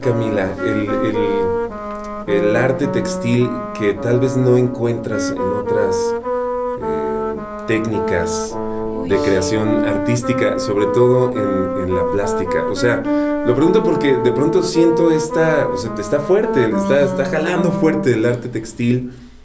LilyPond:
\new Staff \with { instrumentName = "bassoon" } { \time 4/4 \tempo 4 = 106 cis4 cis'8 c'8 ais4 gis4 | f4 fis4 gis4 cis4~ | cis4 cis'8 b8 ais4 b4 | a4 gis4 a4 a,4 |
d4 d'4 c'4 b4 | c'4 b8 a8 b8 cis'8 d'4 | a2 ais4 b4 | gis4 a8 g8 fis4 g4 | }